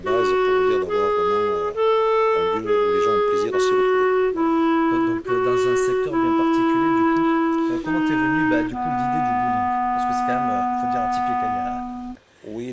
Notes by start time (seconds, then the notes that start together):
0.03 F#4
0.86 G#4
1.74 A4
2.63 G#4
3.49 F#4
4.33 E4
5.25 F#4
6.09 E4
7.82 D#4
8.70 B3